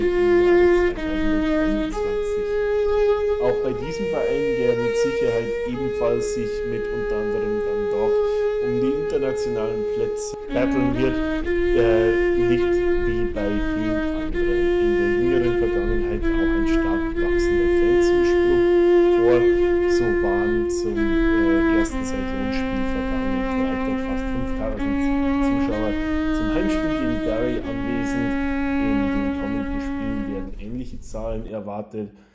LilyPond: \new Staff \with { instrumentName = "viola" } { \time 4/4 \tempo 4 = 63 f'4 dis'4 gis'2 | ais'2 gis'2~ | gis'2. cis'8 dis'8 | f'2 dis'4 f'4~ |
f'4 e'4 f'2~ | f'2 e'4 c'4~ | c'2 cis'4 dis'4~ | dis'4 cis'2. | }